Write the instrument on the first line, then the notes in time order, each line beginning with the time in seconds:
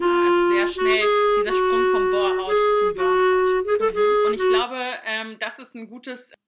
clarinet
0.00 F4
0.75 F#4
0.98 G#4
1.46 F#4
2.45 G#4
2.95 F#4
3.65 G#4
3.79 A4
3.93 G#4
4.36 F#4